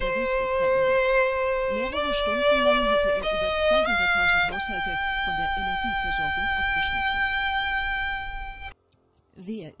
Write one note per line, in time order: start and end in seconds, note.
0.00 1.92 C5
1.92 3.21 D5
3.23 3.86 D#5
3.86 4.50 F5
4.51 8.71 G5